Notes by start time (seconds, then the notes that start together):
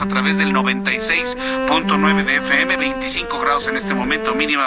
0.00 G3
0.90 A3
1.14 B3
1.37 C4
1.82 G3
2.24 C4
3.16 A#3
3.61 A3
3.81 G3
4.05 A3